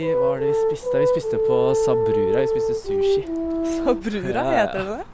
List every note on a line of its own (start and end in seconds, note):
0.00 0.36 B4
0.36 0.77 A4
0.82 1.21 B4
1.21 2.83 A4
2.84 3.23 G4
3.23 4.04 E4